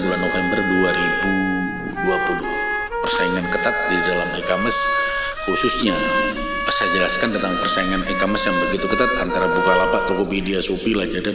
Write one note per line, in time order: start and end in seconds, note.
0.00 1.94 G#4
1.94 2.41 G4
2.41 2.90 G#4
2.90 3.39 A#4
3.41 4.39 G#4
4.41 5.35 C#5
5.35 5.84 D#5
5.85 6.34 C5
6.35 7.31 C#5
7.31 8.04 D#5
8.05 8.26 C#5
8.26 8.75 C5
8.77 9.26 C#5
9.27 10.25 A#4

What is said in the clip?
bulan November 2020 persaingan ketat di dalam e-commerce khususnya saya jelaskan tentang persaingan e-commerce yang begitu ketat antara Bukalapak, Tokopedia, Shopee, Lazada